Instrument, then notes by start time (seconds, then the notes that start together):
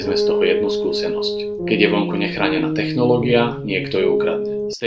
tuba
0.01 G#3
1.58 F3
2.36 D#3
3.19 C#3
3.95 G#3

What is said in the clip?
sme z toho jednu skúsenosť. Keď je vonku nechránená technológia, niekto ju ukradne. Z